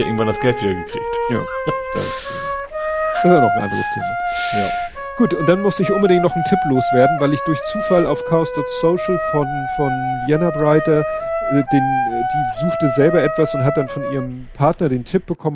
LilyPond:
\new Staff \with { instrumentName = "flute" } { \time 4/4 \tempo 4 = 134 gis'2 ais'4 c''4~ | c''4 cis''4 dis''4 f''4 | gis''4 f''2 cis''4~ | cis''4 dis''8 f''8 fis''4 f''4 |
cis''4 dis''4 b'2 | dis''4 fis''2 dis''4~ | dis''4 e''4 g''4 fis''4 | e''4 dis''4 e''4 cis''4 | }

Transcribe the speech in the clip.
ja irgendwann das Geld wieder gekriegt. Ja. Das, das ist ja noch ein anderes Thema. Ja. Gut, und dann musste ich unbedingt noch einen Tipp loswerden, weil ich durch Zufall auf Chaos.social von, von Vienna Writer, äh, den, äh, die suchte selber etwas und hat dann von ihrem Partner den Tipp bekommen